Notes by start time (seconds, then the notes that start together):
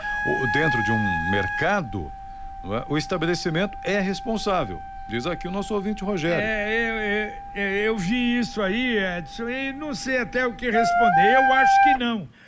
0.00 G#5
1.67 G5
10.73 F5
11.11 G5